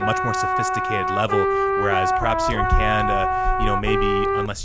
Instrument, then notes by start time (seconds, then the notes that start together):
trombone
0.00 F#4
1.29 G4
1.90 F#4
2.21 E4
2.55 F#4
3.86 G4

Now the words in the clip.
much more sophisticated level whereas perhaps here in canada you know maybe unless